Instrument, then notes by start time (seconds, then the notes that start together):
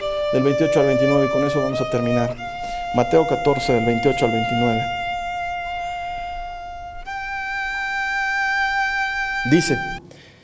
violin
0.00 D5
1.72 D#5
2.37 F5
7.05 G5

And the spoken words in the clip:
del 28 al 29, y con eso vamos a terminar. Mateo 14, del 28 al 29. Dice,